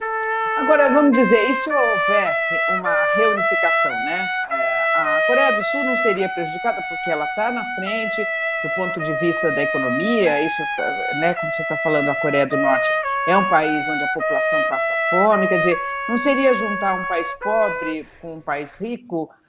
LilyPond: \new Staff \with { instrumentName = "trumpet" } { \time 4/4 \tempo 4 = 107 a'2 c''4 d''4 | e''4 d''4 e''4 fis''4 | e''4 dis''4 e''4 fis''4~ | fis''2 e''2 |
dis''2~ dis''16 gis''4 fis''8.~ | fis''16 e''2 dis''4 cis''8.~ | cis''16 fis''4 dis''4 e''4 dis''8. | cis''2. b'4 | }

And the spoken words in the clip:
Agora, vamos dizer, e se houvesse uma reunificação, né? É, a Coreia do Sul não seria prejudicada porque ela está na frente do ponto de vista da economia, isso, né, como você está falando, a Coreia do Norte é um país onde a população passa fome, quer dizer, não seria juntar um país pobre com um país rico?